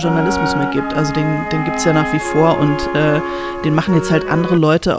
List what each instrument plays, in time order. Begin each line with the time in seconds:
0.00 bassoon F#3, clarinet C#4, oboe A#4, flute F#5
0.74 bassoon G#3, oboe G#4, flute D#5
1.47 clarinet C4
2.18 bassoon C#3, clarinet F4, flute C#5
3.85 bassoon F#3, clarinet F#4, oboe A#4
4.22 bassoon G#3, oboe B4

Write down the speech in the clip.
Journalismus mehr gibt. Also den, den gibt es ja nach wie vor und äh, den machen jetzt halt andere Leute